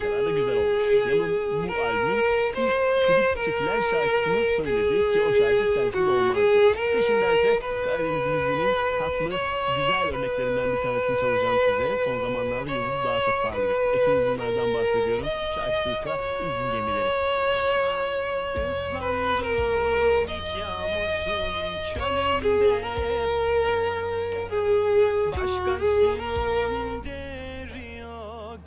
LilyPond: \new Staff \with { instrumentName = "violin" } { \time 4/4 \tempo 4 = 71 gis'2 ais'4 c''4 | ais'4. gis'4. fis'8 gis'8 | ais'4 b'2 cis''4 | b'2. cis''4 |
b'4 ais'4 dis''4 cis''4~ | cis''2~ cis''8 b'8 ais'4 | dis''2 cis''8 gis'8 ais'4~ | ais'4 gis'4 fis'8 gis'8 ais'4 | }